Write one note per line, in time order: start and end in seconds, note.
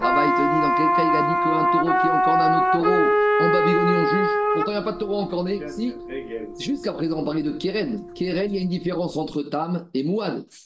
0.01 1.86 F4
1.86 2.80 F#4
2.83 4.68 G#4
4.68 9.34 F4